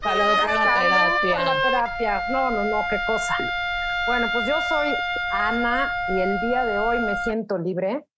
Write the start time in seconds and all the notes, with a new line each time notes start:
0.02 D#5
0.47 D5
1.36 C5
1.84 F5